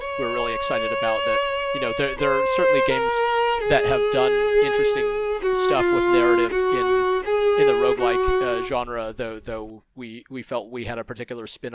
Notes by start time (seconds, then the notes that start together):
0.00 C#5
2.18 C5
2.89 A#4
3.60 G#4
5.42 F#4
5.77 F4
6.50 F#4
7.25 G#4
7.98 F#4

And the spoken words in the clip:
we were really excited about. That you know there there are certainly games that have done interesting stuff with narrative in in the roguelike uh, genre, though though we we felt we had a particular spin